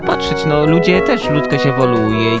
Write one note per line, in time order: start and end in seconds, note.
0.00 0.60 F#3
0.00 0.58 C#4
0.00 0.61 A#4
0.00 0.62 F#5
0.58 0.90 G#3
0.58 0.88 B3
0.58 1.21 G#4
0.58 1.22 E5
0.90 1.20 A#3
0.90 1.20 C#4
1.22 1.81 B3
1.22 1.34 D#4
1.22 1.50 F#4
1.22 1.81 D#5
1.34 1.49 E4
1.50 2.10 F#4
1.50 2.10 B4
1.81 2.39 F#3
1.81 2.39 C#5
2.11 2.39 E4
2.11 2.39 A#4